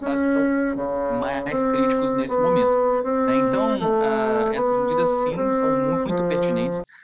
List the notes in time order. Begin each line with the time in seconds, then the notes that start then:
0.00 C#4
0.75 C#3
1.50 C4
2.28 B3
3.03 C4
3.79 A3
4.54 B3
5.35 C4
6.07 F3